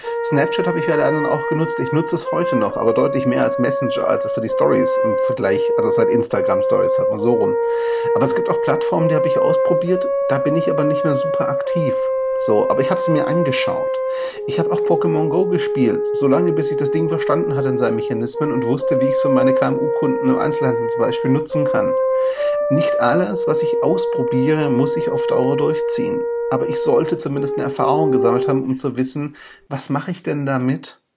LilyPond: \new Staff \with { instrumentName = "horn" } { \time 4/4 \tempo 4 = 67 ais'2~ ais'8 c''8 cis''4~ | cis''4 c''4 ais'4 c''4 | ais'2 c''4 cis''4~ | cis''4 c''2. |
gis'1~ | gis'8 ais'8 c''4 ais'2 | c''4 d''4 ais'2~ | ais'2~ ais'8 gis'8 g'4 | }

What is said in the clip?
Snapchat habe ich ja dann auch genutzt. Ich nutze es heute noch, aber deutlich mehr als Messenger, als für die Stories im Vergleich, also seit Instagram Stories, hat man so rum. Aber es gibt auch Plattformen, die habe ich ausprobiert, da bin ich aber nicht mehr super aktiv. So, aber ich habe sie mir angeschaut. Ich habe auch Pokémon Go gespielt, solange bis ich das Ding verstanden hatte in seinen Mechanismen und wusste, wie ich so meine KMU-Kunden im Einzelhandel zum Beispiel nutzen kann. Nicht alles, was ich ausprobiere, muss ich auf Dauer durchziehen. Aber ich sollte zumindest eine Erfahrung gesammelt haben, um zu wissen, was mache ich denn damit?